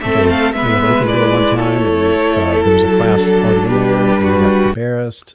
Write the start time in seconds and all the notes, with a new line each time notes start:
0.00 A3 C4 A4 E5
0.30 F5
0.52 G#3 B3 B4 E5
1.07 E4 D5
1.56 A3 A4 C#5
2.64 F#3 A4
3.16 D4
3.67 G3 G4 B4
4.23 F#4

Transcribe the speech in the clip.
They may have opened a door one time, and uh, there was a class already in there, and they got embarrassed.